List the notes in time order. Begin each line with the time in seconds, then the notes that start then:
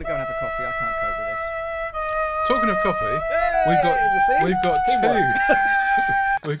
0.03 E5
1.93 D#5
3.18 E5
3.51 F#5
3.82 G5
4.49 F#5
5.13 G5